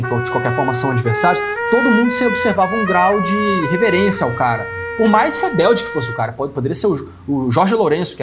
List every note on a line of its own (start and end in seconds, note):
0.02 1.04 F#4
1.04 1.55 G#4
1.55 2.04 A#4
2.04 2.55 B4
2.61 2.85 C#5
2.85 3.11 D#5
3.12 3.62 C#5
3.62 4.13 B4
4.15 6.21 A#4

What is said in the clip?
De qualquer forma são adversários, todo mundo se observava um grau de reverência ao cara. Por mais rebelde que fosse o cara, pode, poderia ser o, o Jorge Lourenço, que